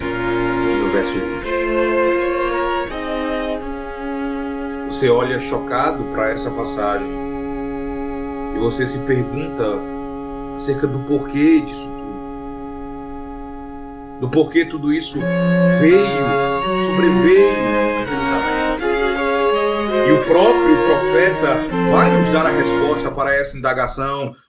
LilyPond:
<<
  \new Staff \with { instrumentName = "violin" } { \time 4/4 \tempo 4 = 83 ais'2 c''4 cis''4 | dis''4 f''2.~ | f''1~ | f''1~ |
f''1~ | f''4 cis''4 f''4 ais''4 | gis''4 fis''4 f''4 dis''4 | cis''2 c''4 ais'4 | }
  \new Staff \with { instrumentName = "violin" } { \time 4/4 f'2 c''4. ais'8 | gis'1~ | gis'1~ | gis'1~ |
gis'1~ | gis'2 cis''2 | c''4 ais'4 gis'8 cis''4 c''8 | ais'2 a'4 f'4 | }
  \new Staff \with { instrumentName = "viola" } { \time 4/4 cis'2 f'2 | dis'4 cis'2.~ | cis'1~ | cis'1~ |
cis'1~ | cis'2 gis'4 fis'8 f'8 | dis'4 cis'8 dis'8 f'16 fis'16 gis'4 fis'8 | f'4 fis'8 dis'8 c'8 cis'16 dis'16 cis'4 | }
  \new Staff \with { instrumentName = "cello" } { \time 4/4 ais,4 ais4 a4 ais4 | c'4 cis'2 cis4~ | cis1~ | cis1~ |
cis1~ | cis4 f4 cis4 fis4 | gis4 ais8 c'8 cis'4 gis4 | ais4 dis4 f4 ais,4 | }
>>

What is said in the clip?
e no verso 20. Você olha chocado para essa passagem e você se pergunta acerca do porquê disso tudo. Do porquê tudo isso veio, sobreveio a Jerusalém. E o próprio profeta vai nos dar a resposta para essa indagação.